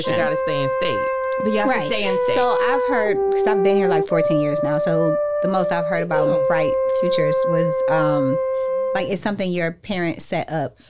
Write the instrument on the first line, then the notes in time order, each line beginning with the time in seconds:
horn
0.02 C5
2.03 B4
3.05 G4
4.09 D5
6.10 C5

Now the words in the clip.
but you got to stay in state. But you have to stay in state. So I've heard because I've been here like 14 years now. So the most I've heard about too. Bright Futures was um like it's something your parents set up.